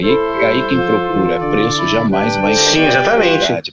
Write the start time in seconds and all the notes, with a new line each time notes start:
0.00 A3 E4 A4 C5
0.35 G3
0.72 F3 F4
1.07 E3
1.40 D3 D5
1.74 E4
2.07 G3 D4 B4 G5
2.44 A3 C5
2.75 B3 G4 D5
3.12 G3 F4 B4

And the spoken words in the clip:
E aí, quem procura preço jamais vai encontrar Sim, exatamente.